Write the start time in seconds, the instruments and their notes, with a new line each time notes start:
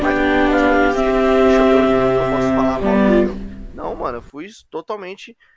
0.00 cello B3, viola D4 G4, clarinet G5
0.51 clarinet F5
0.94 viola C4, cello C4, clarinet E5
1.87 cello C3
2.80 cello G3, viola B3, clarinet D5
3.06 viola F4